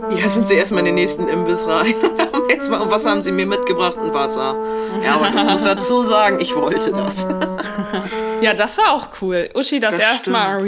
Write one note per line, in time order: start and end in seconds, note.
0.00 0.21 A3
0.21 0.67 G3
0.70 1.16 D3
1.16 2.30 A3
2.30 2.53 B3
2.56 2.78 C#4
2.78 3.01 A3
3.01 3.23 D4
3.23 3.46 C#4
3.47 3.93 B3
3.95 5.31 A3
5.31 5.77 D4
5.77 6.23 B3
6.26 6.46 C4
6.46 6.69 B3
6.71 6.90 A3
6.90 7.13 G3
7.15 7.61 F#3
7.61 8.07 G#3
8.09 8.56 A3